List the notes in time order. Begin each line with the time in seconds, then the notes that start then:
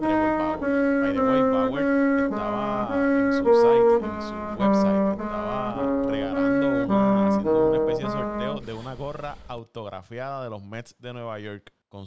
0.00 D#4
0.61 C#4
1.14 C4
1.72 C#4
2.29 G#3
2.87 C#4
3.44 A#3
4.00 G#3
4.58 G3
5.17 G#3
5.73 C#3
6.30 C#4
6.87 G3
7.42 D#3
8.01 G#3